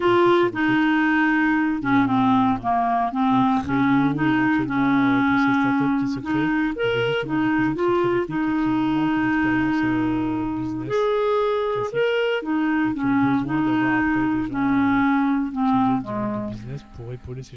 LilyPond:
\new Staff \with { instrumentName = "clarinet" } { \time 4/4 \tempo 4 = 116 f'4 dis'2~ dis'8 cis'8 | c'4 ais4 c'4 cis'4 | dis'4 cis'2. | dis'4 ais'4 dis'4 f'4 |
dis'1~ | dis'4 gis'2 ais'4 | dis'4 cis'4 dis'2 | cis'2 c'4 gis4 | }